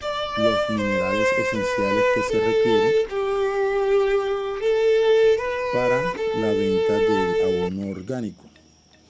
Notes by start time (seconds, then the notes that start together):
0.01 D5
0.77 C5
1.54 B4
2.28 A4
3.09 G4
4.60 A4
5.38 B4
6.17 A4